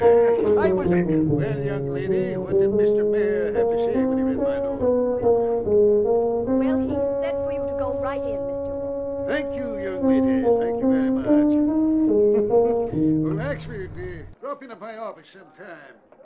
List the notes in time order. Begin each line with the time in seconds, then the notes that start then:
0.00 A#3
0.43 G#3
0.61 F#3
0.83 F3
1.04 D#3
1.28 C#3
2.05 F#3
2.50 G3
2.71 G#3
3.54 A#3
3.93 C4
4.37 C#4
4.80 B3
5.22 A#3
5.65 G#3
6.04 A#3
6.46 C4
6.89 C#4
10.01 C4
10.42 A#3
10.81 C4
11.26 D4
11.67 D#4
12.07 G#3
12.49 A#3
12.92 D#3